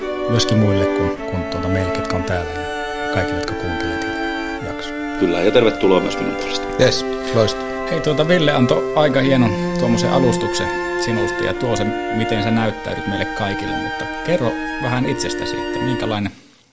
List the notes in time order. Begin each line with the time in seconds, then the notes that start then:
0.00 B3 D4 F#4 D5
0.57 D4 G4
1.14 A3 C#4 A4 E5
2.31 D4 F#5
3.46 C#4 E4 G5
4.59 D4 F5
5.77 B3 G4
6.94 C4 E5
8.07 C3 G4 C5
9.22 F3 F4 A5
10.39 F4
11.53 D4 A#4 F5
12.68 D#4 G5
14.42 G#5
15.00 D4 F4 A#5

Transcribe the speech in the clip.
myöskin muille kuin, kuin tuota meille, ketkä on täällä ja, ja kaikille, jotka kuuntelee tietenkin tätä jaksoa. Kyllä, ja tervetuloa myös minun puolesta. Yes, loistava. Hei, tuota Ville antoi aika hienon tuommoisen alustuksen sinusta ja tuo se, miten sä näyttäydyt meille kaikille, mutta kerro vähän itsestäsi, että minkälainen